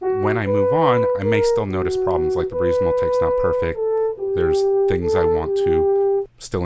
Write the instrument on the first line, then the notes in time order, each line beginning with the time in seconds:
horn
0.01 F#4
0.44 B4
1.22 A#4
1.69 F#4
2.51 B4
3.74 A4
4.17 G4
5.00 A4
5.42 G4